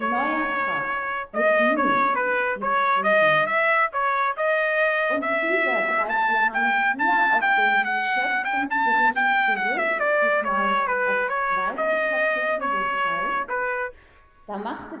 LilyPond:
\new Staff \with { instrumentName = "trumpet" } { \time 4/4 \tempo 4 = 138 cis''2. dis''4 | cis''4 b'4 cis''4 dis''4 | e''4 cis''4 dis''2 | e''2 a''4 g''4 |
a''4 g''4 fis''4. g''8 | a''4 g''4 fis''8 e''8 d''4 | cis''4 b'4 cis''4 dis''4~ | dis''4 cis''2 b'4 | }